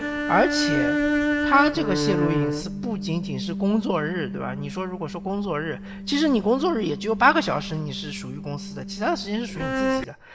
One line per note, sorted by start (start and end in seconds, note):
0.00 1.74 D4
1.74 2.60 D3
2.60 9.56 G3
9.59 10.03 C4